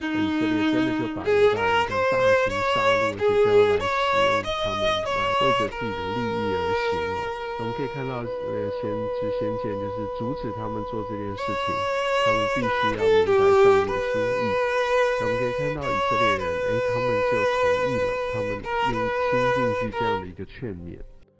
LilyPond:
\new Staff \with { instrumentName = "violin" } { \time 4/4 \tempo 4 = 95 dis'2 gis'8 ais'8 c''4 | cis''4 gis'4 cis''4 dis''4 | cis''4 ais'2.~ | ais'4 b'2.~ |
b'2 cis''2 | b'8 a'8 g'4 b'2~ | b'4 cis''4 b'2~ | b'4. ais'8 b'4. ais'8 | }